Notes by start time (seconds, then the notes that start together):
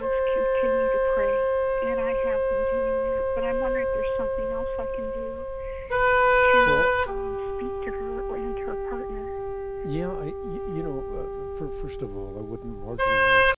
0.00 C5
5.90 B4
7.06 G4
12.98 C5